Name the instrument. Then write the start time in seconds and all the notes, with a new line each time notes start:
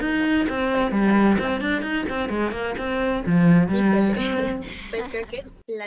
cello
0.00 D#4
0.49 C4
0.91 G3
1.38 C4
1.60 D4
1.81 D#4
2.09 C4
2.29 G#3
2.51 A#3
2.77 C4
3.25 F3
3.68 G3
4.15 C4